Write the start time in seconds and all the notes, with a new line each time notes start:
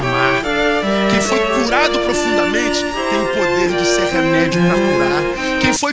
0.00 E4 G4 C#5 G5
0.42 D4 A4 D5 F5
0.82 G3 A#4 E5
1.26 A3 A4 C#5
1.47 G4
1.66 A#3 F4 D5
2.11 D4 A5
2.55 A#5
2.92 E4 G4 C5
3.24 F4
3.38 F4 A5
3.68 A#3 D5 G5
4.10 C4 E4 C5
4.51 F3 F4 G#5
4.72 G3
4.94 G#3
5.14 A#3
5.35 C4 D#4 G5
5.57 A#4